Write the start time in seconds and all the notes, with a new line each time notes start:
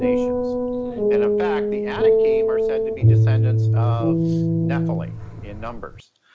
0.00 B3
0.96 G#3
1.98 A3
3.01 A2
4.00 E3